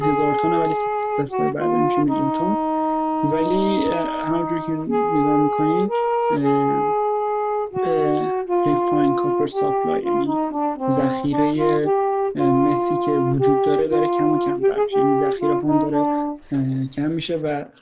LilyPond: \new Staff \with { instrumentName = "saxophone" } { \time 4/4 \tempo 4 = 117 gis'2~ gis'8 fis'8 f'4 | dis'1~ | dis'4. gis'2 ais'8~ | ais'8 gis'2~ gis'8 fis'4~ |
fis'8 f'2 g'4 f'8 | dis'8 d'8 c'4 d'8 f'8 g'4 | f'2 g'4 f'4~ | f'8 g'16 gis'16 g'4 f'8 dis'8 d'4 | }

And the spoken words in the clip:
هزار تونه ولی سه تا صفر میشه میلیون تون ولی همونجور که نگاه می‌کنین ریفاین کاپر ساپلای یعنی ذخیره مسی که وجود داره داره کم و کمتر میشه. یعنی ذخیره هم داره کم میشه و